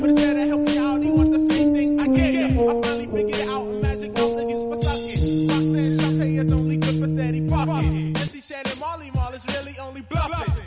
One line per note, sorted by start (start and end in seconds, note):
0.00 1.03 D4
1.03 1.55 D#4
1.57 2.04 D4
2.04 2.55 C4
2.55 3.07 A#3
3.10 4.14 G#3
4.14 5.17 A#3
5.17 8.28 D#3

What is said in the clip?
But instead of helping you out, he want the same thing I gave ya. I finally figured out a magic mouth is used for sucking. Roxanne Shantae is only good for steady fucking. Jesse Shannon Molly Mall is really only bluffing.